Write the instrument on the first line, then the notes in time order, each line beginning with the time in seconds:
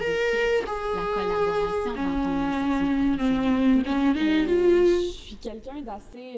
viola
0.00 A#4
0.66 G#4
1.95 C#4
3.18 C4
3.85 C#4
4.15 D#4
4.47 F4